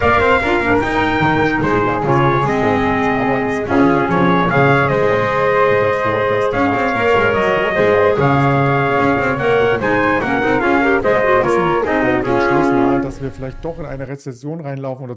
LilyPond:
<<
  \new Staff \with { instrumentName = "trumpet" } { \time 4/4 \tempo 4 = 147 f''2 g''2 | c''4 cis''4 dis''2~ | dis''4 gis'4 cis''4 f''4 | dis''1 |
f''2 dis''2 | f''2. fis''4 | gis''4 fis''4 f''4 dis''4 | cis''4 dis''4 gis'2 | }
  \new Staff \with { instrumentName = "flute" } { \time 4/4 d''8 c''8 ais'2. | gis'1~ | gis'4 f'4 gis'4 cis''4 | c''1 |
cis''2. c''4 | cis''1 | c''4 ais'4 gis'8 ais'8 c''4 | ais'4 gis'8 fis'8 f'2 | }
  \new Staff \with { instrumentName = "clarinet" } { \time 4/4 ais'4 f'8 d'8 dis'2~ | dis'4 f'4 c'2~ | c'4 cis'2 gis'4~ | gis'1~ |
gis'4 ais'2 gis'4~ | gis'2. ais'4 | dis'4 cis'8 dis'8 f'8 g'8 gis'8 fis'8 | f'4 dis'4 cis'2 | }
  \new Staff \with { instrumentName = "double bass" } { \time 4/4 ais8 c'8 d'8 ais8 dis'4 dis4 | gis4 cis4 gis2~ | gis4 cis'4 f4 cis4 | gis1 |
cis'8 c'8 ais8 gis8 fis4 gis4 | cis2 cis'8 c'8 ais4 | gis4 ais8 c'8 cis'4 gis4 | ais4 c'4 cis'2 | }
>>